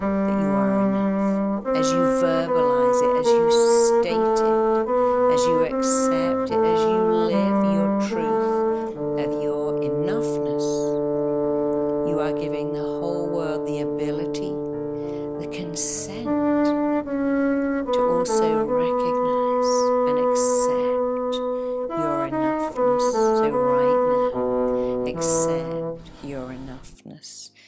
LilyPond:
\new Staff \with { instrumentName = "bassoon" } { \time 4/4 \tempo 4 = 74 g2 c'4 b4 | ais4 a4 b4 c'4 | a4 g4 a4 d4~ | d1~ |
d1 | d'4 cis'4 b8 a8 b4~ | b2. e'8 dis'8 | b8 a8 b4 b,4 e4 | }